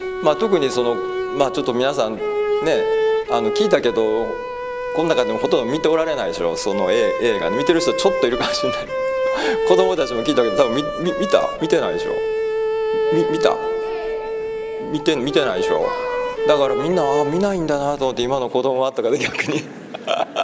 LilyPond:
\new Staff \with { instrumentName = "violin" } { \time 4/4 \tempo 4 = 110 fis'1 | gis'4 a'4 gis'4 b'4~ | b'1~ | b'16 c''4 b'4 c''4 d''8.~ |
d''16 c''4 a'4 d''4.~ d''16~ | d''16 cis''4 a'2~ a'8.~ | a'1 | g'8 a'8 b'4 a'8 gis'8 a'4 | }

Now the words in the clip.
まあ、特にその、まあ、ちょっと皆さんねあの聞いたけどこの中でもほとんど見ておられないでしょその映画。見てる人ちょっといるかもしれない。子供たちも聞いたけど多分見見た？見てないでしょ？見見た？見て見てないでしょ？だからみんなああ見ないんだなと思って今の子供はとかで逆に。